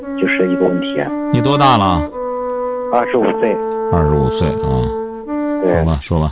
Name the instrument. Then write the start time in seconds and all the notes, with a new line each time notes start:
bassoon
0.00 C#4
1.05 D4
2.11 B3
3.16 A3
5.25 D4